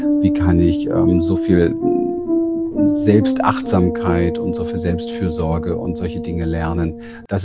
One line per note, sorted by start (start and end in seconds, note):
0.00 0.91 D4
0.91 1.81 E4
1.81 2.26 F4
2.26 2.71 E4
2.75 3.19 D4
3.19 3.63 C4
3.63 7.26 A#3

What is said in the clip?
wie kann ich ähm, so viel Selbstachtsamkeit und so viel Selbstfürsorge und solche Dinge lernen, dass